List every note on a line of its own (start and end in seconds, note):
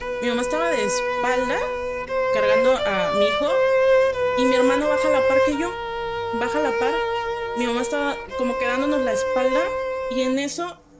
0.00 2.06 B4
2.08 2.76 C5
2.77 3.47 D5
3.47 4.12 C5
4.12 4.81 B4
4.83 5.51 C5
5.51 8.27 A#4
8.29 10.34 C5